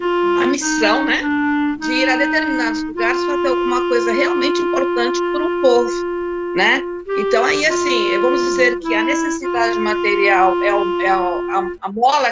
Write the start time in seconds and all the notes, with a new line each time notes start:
0.00 F4
0.58 D#4
1.19 D4
1.78 D#4
2.93 F4
7.05 G4
7.67 F4
8.81 E4
9.40 F4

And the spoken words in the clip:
a missão, né? De ir a determinados lugares fazer alguma coisa realmente importante para o povo, né? Então, aí, assim, vamos dizer que a necessidade material é, o, é a, a, mola